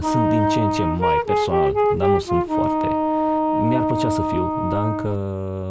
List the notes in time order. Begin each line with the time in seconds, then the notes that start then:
0.01 D#4
0.99 A#4
1.25 G#4
1.47 G4
1.71 G#4
1.96 G4
2.24 F4
2.45 D#4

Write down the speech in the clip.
Sunt din ce în ce mai personal, dar nu sunt foarte... Mi-ar plăcea să fiu, dar încă